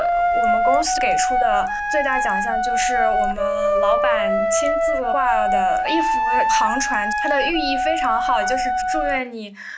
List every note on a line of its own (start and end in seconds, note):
0.00 0.83 F5
0.84 1.67 F#5
1.67 2.49 G#5
2.49 3.33 F#5
3.37 4.17 D5
4.17 5.00 E5
5.01 5.83 F#5
5.83 6.66 A5
6.66 7.50 G#5
7.52 9.19 F#5